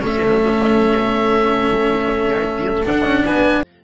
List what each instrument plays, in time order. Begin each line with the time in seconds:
0.00 double bass A3, cello C#4, horn A4, oboe E5
2.84 cello D4, double bass D4, oboe F#5
3.03 double bass C#4
3.25 double bass B3, horn B4, oboe G#5